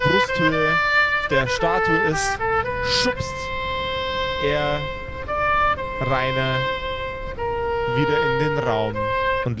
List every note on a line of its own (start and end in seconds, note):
0.00 0.26 B4
0.28 0.51 C5
0.51 1.30 D5
1.30 1.43 C5
1.45 1.58 B4
1.59 2.11 A4
2.11 2.37 G4
2.39 2.64 A4
2.64 3.15 B4
3.15 5.26 C5
5.27 5.76 D5
5.76 7.34 C5
7.37 8.93 A#4
8.93 9.46 C5